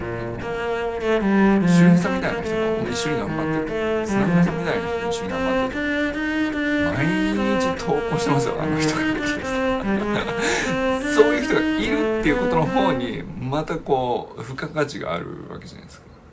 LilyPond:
\new Staff \with { instrumentName = "cello" } { \time 4/4 \tempo 4 = 147 ais,4 ais4. a8 g4 | f4 c'8 ais8 a4 ais4 | dis4 a4 g8 f8 ais4~ | ais4 c'4 d'4 dis'4 |
d'4 dis'4 c'4 ais4~ | ais4 dis4 dis'8 d'8 c'4 | g8 gis8 ais4 c'4 d'4 | dis'4 a4 b4 c'4 | }